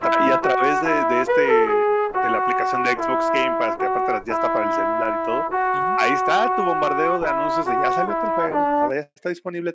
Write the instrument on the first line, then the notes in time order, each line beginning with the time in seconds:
trombone
0.01 E4
0.42 F#4
0.85 E4
1.27 B4
1.48 A4
1.68 G#4
2.14 F#4
2.98 E4
3.79 F#4
4.30 E4
5.51 F#4
7.23 E4
7.66 F#4
8.08 E4
8.51 D4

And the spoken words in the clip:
y, a través de, de, este de la aplicación de Xbox Game Pass, que aparte ya está para el celular y todo, ahí está tu bombardeo de anuncios de ya salió tal juego, ahora ya está disponible